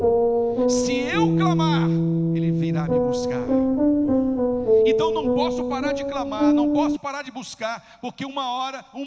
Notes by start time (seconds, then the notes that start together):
0.00 A#3
0.56 B3
1.12 E3
2.88 B3
3.48 C4
3.77 D4
4.07 C4
4.36 B3
4.65 A3
5.23 B3
5.81 C#4
6.38 D4